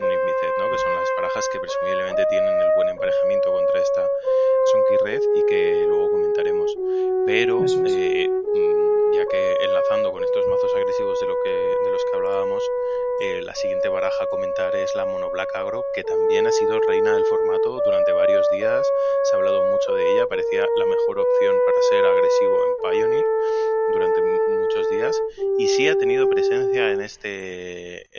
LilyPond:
\new Staff \with { instrumentName = "horn" } { \time 4/4 \tempo 4 = 71 c''2 cis''8 dis''4 cis''8~ | cis''4 c''4 gis'2 | fis'2 gis'4 cis''4 | b'1 |
cis''2. a'4~ | a'4 d''4 cis''4. b'8 | ais'4 b'2 a'4~ | a'2 g'2 | }